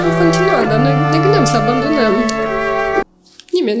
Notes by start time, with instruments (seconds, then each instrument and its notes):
0.00 double bass E3, cello G4, viola C#5, flute E5
0.62 double bass D3, cello A4, viola D5, flute F5
1.82 double bass A3, viola C#5, flute E5
2.46 cello G4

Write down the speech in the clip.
am continuat, dar noi ne gândeam să abandonăm, dar nimeni